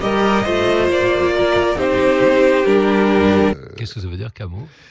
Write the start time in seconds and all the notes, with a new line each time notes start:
0.00 G3 G4 A#4 D#5
0.43 A3 F4 C5
0.89 A#3 D5
1.35 A#4
1.75 C4 D#4 G4 C5
2.65 G3 D4 A#4